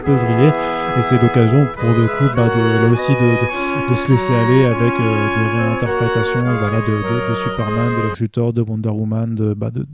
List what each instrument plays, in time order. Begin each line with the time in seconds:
0.00 bassoon E3, clarinet B3, trumpet G#4, oboe E5
1.75 bassoon G#3, clarinet G#4, trumpet B4, oboe D#5
2.07 oboe E5
2.32 bassoon A#3, clarinet F#4, trumpet C#5, oboe F#5
2.92 bassoon B3, trumpet D#5, oboe G#5
3.48 bassoon C#4, clarinet F4, trumpet C#5
4.09 bassoon F#3, clarinet F#4, oboe A#5
4.67 bassoon C#4, clarinet F4, oboe G#5
5.57 bassoon C4
5.82 bassoon A#3, clarinet F#4, oboe F#5
6.44 bassoon G#3, clarinet G#4, oboe F5
6.71 oboe D#5
7.01 bassoon F#3, clarinet A#4
7.58 bassoon G#3, clarinet G#4, trumpet C5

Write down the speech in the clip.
peu vrillé. Et c'est l'occasion pour le coup bah, de, là aussi de, de, de, se laisser aller avec des réinterprétations voilà, de, de, Superman, de Lex Luthor, de Wonder Woman, bah,